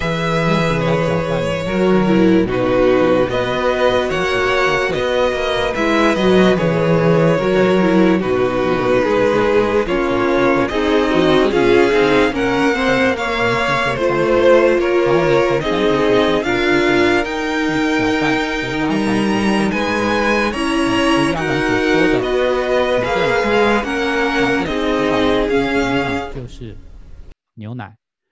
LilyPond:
<<
  \new Staff \with { instrumentName = "violin" } { \time 4/4 \tempo 4 = 73 e''4 cis''2 b'4 | dis''4 fis''4 dis''4 e''8 dis''8 | cis''2 b'2 | cis''4 dis''4 f''4 fis''4 |
f''4 c''4 cis''4 dis''4 | f''4 g''2 ais''4 | gis''4 ais''4 fis''4 dis''4 | f''4 fis''4 dis''4 f''4 | }
  \new Staff \with { instrumentName = "violin" } { \time 4/4 b'2 ais'4 fis'4 | b'4 cis''4 b'2~ | b'4 ais'4 fis'4 gis'4 | f'4 dis'4 gis'4 ais'8 c''8 |
cis''4 c''4 ais'4 gis'4 | ais'1 | b'4 cis''4 ais'4 b'4~ | b'4 ais'4 gis'2 | }
  \new Staff \with { instrumentName = "viola" } { \time 4/4 gis'2 fis'8 e'8 dis'4 | fis'2. e'8 fis'8 | gis'4 fis'8 e'8 dis'2 | cis'4 gis'8 fis'8 f'8 dis'8 cis'8 c'8 |
ais4 f'2 dis'4 | f'4 dis'2.~ | dis'4 e'4 fis'2 | gis'4 cis'4 dis'4 cis'4 | }
  \new Staff \with { instrumentName = "cello" } { \time 4/4 e2 fis4 b,4 | b4 ais4 b8 ais8 gis8 fis8 | e4 fis4 b,4 gis4 | ais4 c'4 cis'8 c'8 ais4~ |
ais4 a4 ais4 c'4 | d'4 dis'2 g4 | gis4 cis'4 dis'4 b4 | ais8 gis8 ais4 c'4 cis'4 | }
>>